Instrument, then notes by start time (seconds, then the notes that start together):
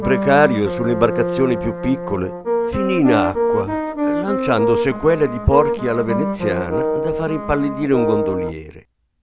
bassoon
0.00 G3
0.63 F3
2.44 A#3
2.71 C4
3.02 D4
3.33 A#3
3.66 D#4
3.95 D4
4.25 C4
4.55 A#3
4.89 G#3
5.48 A#3
5.76 G#3
6.06 G3
6.39 F3
6.68 D#3
7.25 G#3
7.91 D#3